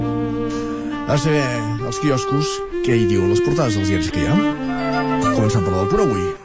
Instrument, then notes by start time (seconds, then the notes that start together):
viola
0.00 A#3
0.90 D4
1.79 G4
2.72 F4
3.62 D#4
4.12 D4
4.55 C4
5.44 G4